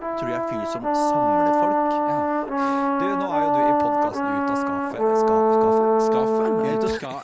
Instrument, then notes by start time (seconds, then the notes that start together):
trombone
0.00 E4
0.82 D4
2.47 C#4
3.29 D4
4.12 C#4
4.95 A3